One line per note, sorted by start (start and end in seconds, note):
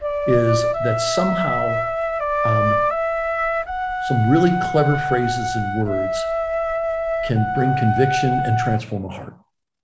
0.00 0.73 D5
0.73 2.19 E5
2.19 2.90 D5
2.90 3.63 E5
3.65 5.85 F#5
5.85 7.31 E5
7.33 8.79 F#5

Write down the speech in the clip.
is that somehow um, some really clever phrases and words can bring conviction and transform a heart.